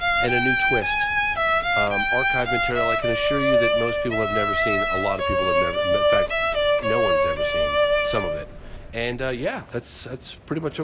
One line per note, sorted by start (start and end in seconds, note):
0.00 0.27 F5
0.27 0.81 G5
0.81 1.36 G#5
1.36 1.62 E5
1.62 1.89 F5
1.89 2.44 G5
2.45 2.72 F5
2.74 3.01 E5
3.01 4.09 D5
4.09 5.18 E5
5.18 5.73 C#5
5.73 6.27 D5
6.29 6.54 E5
6.54 6.81 D5
6.82 7.36 C#5
7.36 8.45 D5